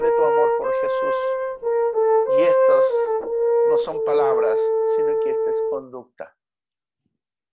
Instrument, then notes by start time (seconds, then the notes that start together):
horn
0.00 A#4
0.62 C5
1.62 A#4
1.93 A4
2.26 C5
2.90 A#4
3.06 A4
3.23 A#4
3.90 A4